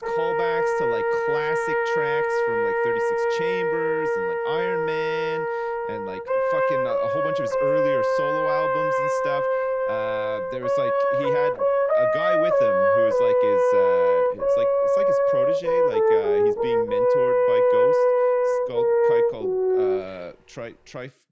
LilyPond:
\new Staff \with { instrumentName = "horn" } { \time 4/4 \tempo 4 = 96 ais'1~ | ais'1~ | ais'2 c''4 cis''4 | c''1~ |
c''4 cis''4 b'8 cis''8 dis''4 | cis''4 b'2 cis''4~ | cis''4 b'8 a'8 gis'8 ais'8 b'4~ | b'2 ais'4 fis'4 | }